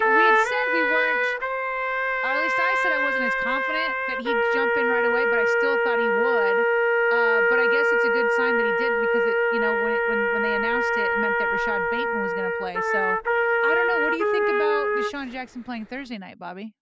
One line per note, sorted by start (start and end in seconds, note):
0.00 0.44 A4
0.44 1.39 B4
1.41 4.24 C5
4.25 12.74 A#4
12.74 13.21 A4
13.25 14.19 A#4
14.19 15.14 G#4